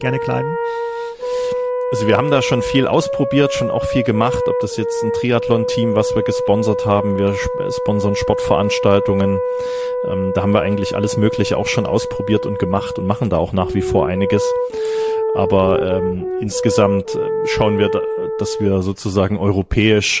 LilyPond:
\new Staff \with { instrumentName = "horn" } { \time 4/4 \tempo 4 = 102 ais'2 b'2~ | b'4 cis''2 b'4 | ais'4 b'2.~ | b'1~ |
b'1~ | b'2. fis'4 | b'4 a'4. g'8 a'8 fis'8 | b'4 a'2. | }